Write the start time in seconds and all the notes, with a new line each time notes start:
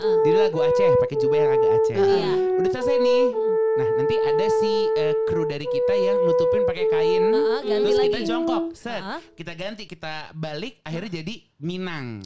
0.00 A4
0.53 B4
1.12 A4
1.94 G4
2.20 F#4
2.77 B4
3.32 A4
5.63 B4
6.76 A4
7.62 G#4
8.19 E4